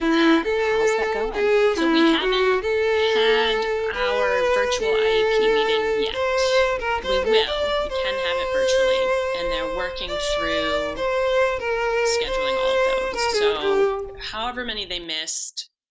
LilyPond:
\new Staff \with { instrumentName = "violin" } { \time 4/4 \tempo 4 = 137 e'4 a'2 gis'4 | e'4 fis'4 a'2~ | a'4 b'2 a'4~ | a'2 c''4. ais'8 |
c''8 a'8 d''4 c''2~ | c''2. d''4~ | d''4 c''4. ais'4. | c''2 ais'8 gis'8 g'4 | }